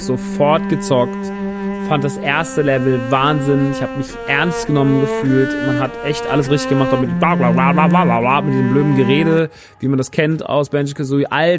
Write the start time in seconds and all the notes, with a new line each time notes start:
0.00 G3
2.32 C4
4.10 A#3
4.66 A3
5.26 D4
5.85 A#3
6.46 C4
7.05 F3
8.20 G3